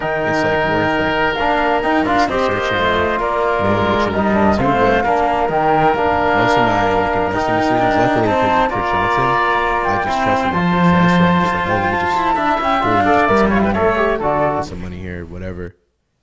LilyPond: <<
  \new Staff \with { instrumentName = "flute" } { \time 4/4 \tempo 4 = 131 g''2. f''4 | g''8 f''8 dis''2 d''4~ | d''4 dis''4 f''2 | g''4 f''2. |
g''2 a''4 ais''4~ | ais''4. g''4. a''4~ | a''4. g''8 a''4. g''8 | f''4 e''8 f''16 g''16 e''4 d''4 | }
  \new Staff \with { instrumentName = "oboe" } { \time 4/4 ais'1~ | ais'4 c''2 ais'4~ | ais'2 c''4 ais'4~ | ais'1~ |
ais'2 c''4 d''4~ | d''2 c''2~ | c''2. e''4~ | e''8 d''4 cis''16 b'16 cis''4 a'4 | }
  \new Staff \with { instrumentName = "trombone" } { \time 4/4 dis'2. d'4 | dis'8 f'8 g'4 f'2~ | f'4 dis'8 d'8 c'4 d'4 | dis'4 d'2. |
dis'2. f'4~ | f'2 e'4 f'4~ | f'2. e'4 | f'8 a'8 ais'8 e'8 a'8 g'8 fis'4 | }
  \new Staff \with { instrumentName = "cello" } { \time 4/4 dis2. ais4 | dis'8 d'8 c'8 ais8 a4 ais4 | gis4 g4 a4 ais4 | dis4 ais2. |
dis'4 d'4 c'4 ais4~ | ais2 c'4 f4~ | f4 f'4. e'8 d'8 cis'8 | d'4 g4 a4 d4 | }
>>